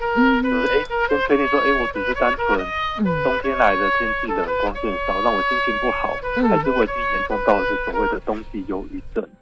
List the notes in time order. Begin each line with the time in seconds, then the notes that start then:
0.00 A#4
0.43 B4
0.89 A#4
1.08 C5
1.29 C#5
1.94 B4
2.15 C#5
2.37 A#4
2.57 D#5
3.04 B4
3.43 C#5
4.28 A4
4.47 B4
4.74 C#5
6.22 B4
6.42 A4
6.64 B4
6.86 C#5
7.29 B4
7.93 A#4